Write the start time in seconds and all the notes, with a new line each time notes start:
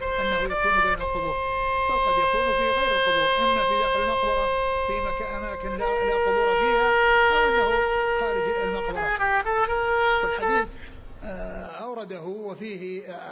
0.00 C5
0.49 D5
0.99 C5
5.79 A#4
8.94 G#4
9.18 G4
9.44 A4
9.67 A#4
10.41 A4